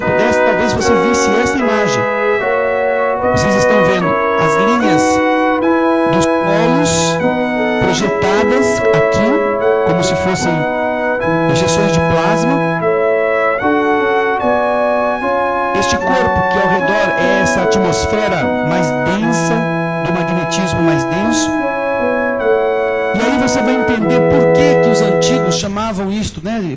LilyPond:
<<
  \new Staff \with { instrumentName = "trumpet" } { \time 4/4 \tempo 4 = 75 b'4 fis''4 e''2 | dis''4 cis''4 fis''4 gis''4~ | gis''4 fis''4 e''2 | fis''2 gis''2 |
e''4 fis''4 gis''2 | a''4 gis''4 fis''2 | gis''1 | fis''2 e''2 | }
  \new Staff \with { instrumentName = "horn" } { \time 4/4 fis'2 b'4 cis''4 | b'4 ais'4 b'2~ | b'4. a'8 gis'4 cis''4~ | cis''4 b'2. |
cis''4 a'4 d''4 cis''4~ | cis''2. b'4~ | b'2. cis''4~ | cis''4 b'8 a'8 gis'2 | }
  \new Staff \with { instrumentName = "trombone" } { \time 4/4 dis'4 cis'4 gis'4 fis'4~ | fis'4 e'4 fis'4 e'4~ | e'4 dis'4 e'2~ | e'4 dis'4 e'2~ |
e'4 fis'2 f'4 | fis'4 e'2 dis'4 | e'1~ | e'4 dis'4 b2 | }
  \new Staff \with { instrumentName = "tuba" } { \time 4/4 b4 ais4 gis4 ais4 | b4 cis'4 dis'4 e'4 | e4 b4 cis'8 b8 a8 gis8 | a8 fis8 b4 e2 |
a4 d'8 cis'8 b4 cis'4 | fis4 cis'8 b8 a4 b4 | e2 e'8 dis'8 cis'8 b8 | a4 b4 e2 | }
>>